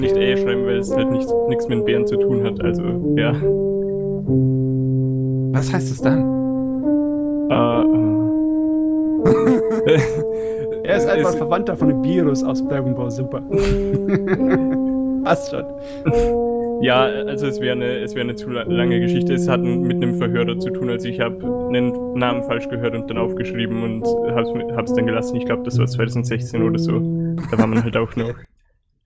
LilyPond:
\new Staff \with { instrumentName = "tuba" } { \time 4/4 \tempo 4 = 70 g4 c'8 ais8 gis8 g8 f8 d8 | g4 c2 c'4 | d'4 dis'4.~ dis'16 a4~ a16~ | a8. ais4 c'4 cis'4 g16~ |
g8. c'4 cis'4 ais4 gis16~ | gis4.~ gis16 f2~ f16 | fis4 b4 cis'4 fis4 | ais4 b4 b,4 e4 | }